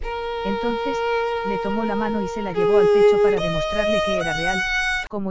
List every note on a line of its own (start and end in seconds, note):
0.03 2.54 A#4
2.54 3.37 G#4
3.37 4.20 D#5
4.20 5.05 F#5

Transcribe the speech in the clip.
Entonces, le tomó la mano y se la llevó al pecho para demostrarle que era real, como